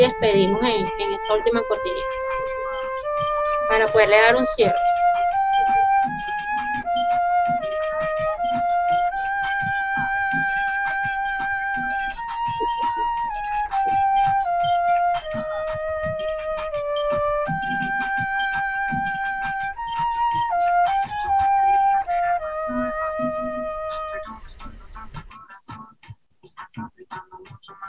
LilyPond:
\new Staff \with { instrumentName = "flute" } { \time 4/4 \tempo 4 = 79 a'2 c''2 | d''4 dis''4 f''4 g''4 | gis''4 f''4 dis''4 f''4 | g''1 |
ais''4. gis''8 g''4 f''4 | dis''2 d''4 g''4~ | g''2 ais''4 f''8 g''16 gis''16 | g''4 f''8 dis''2~ dis''8 | }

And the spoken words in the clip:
despedimos en, en esa última cortinita. Para poderle dar un cierre.